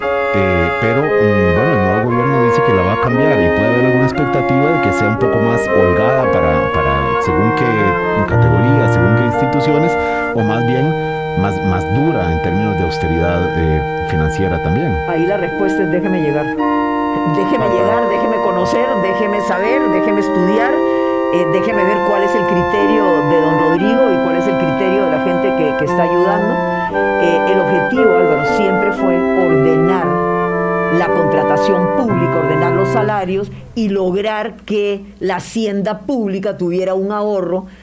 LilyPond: <<
  \new Staff \with { instrumentName = "trumpet" } { \time 4/4 \tempo 4 = 58 f''4 dis''4 cis''4 dis''4 | f''4 dis''4 cis''4 c''4 | ais'4 f''4 g''2~ | g''2.~ g''8 gis''8 |
ais''1~ | ais''4 a''2 g''4~ | g''4 a''4 g''4 f''4 | e''4 d''2 c''4 | }
  \new Staff \with { instrumentName = "horn" } { \time 4/4 cis''4 c''4 ais'4 gis'8 fis'8 | f'4 ais'8 c''4 ais'4 a'8 | f'4 ais'2.~ | ais'1~ |
ais'4 d''2 dis''8 cis''8 | c''2 b'4 c''4~ | c''2 b'4 a'4 | g'4 a'4 b'4 g'4 | }
  \new Staff \with { instrumentName = "trombone" } { \time 4/4 gis'4. fis'8 f'4 dis'4 | cis'4. c'8 cis'8 f'8 fis'8 f'16 dis'16 | d'2 dis'2~ | dis'1 |
f'2. g'4~ | g'4 f'2 e'4~ | e'4 f'8 e'8 d'4 c'8 d'8 | e'8 g'8 f'8 e'8 d'4 e'4 | }
  \new Staff \with { instrumentName = "tuba" } { \time 4/4 cis'4 gis4 ais4 c'4 | cis'4 g8 a8 ais4 dis8 f8 | ais,4 ais4 dis2~ | dis2. dis'4 |
d'4 ais2 dis'4 | e'4 f'4 d'4 c'4~ | c'4 f4 g4 a8 b8 | c'4 f4 g4 c4 | }
>>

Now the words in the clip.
eh, pero mm, bueno, el nuevo gobierno dice que la va a cambiar y puede haber alguna expectativa de que sea un poco más holgada para, para según qué categorías, según qué instituciones, o más bien más, más dura en términos de austeridad eh, financiera también. Ahí la respuesta es déjeme llegar. Déjeme Falta. llegar, déjeme conocer, déjeme saber, déjeme estudiar, eh, déjeme ver cuál es el criterio de don Rodrigo y cuál es el criterio de la gente que, que está ayudando. Eh, el objetivo, Álvaro, siempre fue ordenar la contratación pública, ordenar los salarios y lograr que la hacienda pública tuviera un ahorro,